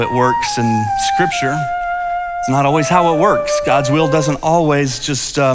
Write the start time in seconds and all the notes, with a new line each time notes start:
0.00 A#5
0.44 G#5
0.88 G5
1.31 F5
2.66 E5
3.10 D5
3.96 C5